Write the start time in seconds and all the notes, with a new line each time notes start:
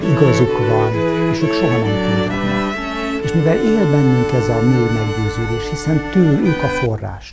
0.00 E3 E4 A4 C#5
0.45 D3 F#4 B4
0.91 E3 E4 G#4
1.38 A3 A4 C#5
1.82 F#3 D4 D5
2.29 G3 B4 E5
2.73 A3 C#4 A4
3.20 D3 D4 F#5
5.93 D4
6.40 B3 B4 G5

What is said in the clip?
igazuk van, és ők soha nem tévednek. És mivel él bennünk ez a mély meggyőződés, hiszen tő, ők a forrás,